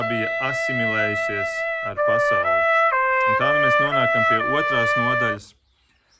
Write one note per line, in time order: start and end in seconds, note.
0.00 1.95 E5
1.96 2.44 D5
2.44 2.91 E5
2.91 3.40 C5
3.40 3.88 D5
3.90 4.39 E5
4.39 5.36 D5